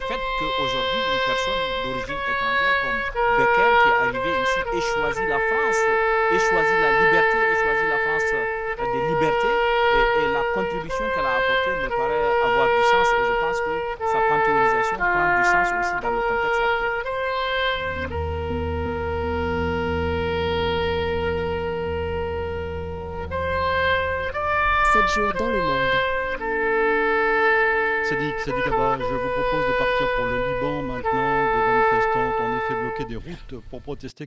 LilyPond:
\new Staff \with { instrumentName = "oboe" } { \time 4/4 \tempo 4 = 58 c''2 cis''4 ais'4 | c''8 ais'8 a'2.~ | a'8 ais'2 c''4 ais'8~ | ais'4. a'4 f'4 ais'8~ |
ais'8 c''4 ais'2~ ais'8~ | ais'2~ ais'8 c''4 d''8~ | d''8 c''4 a'2 b'16 a'16 | b'2 a'2 | }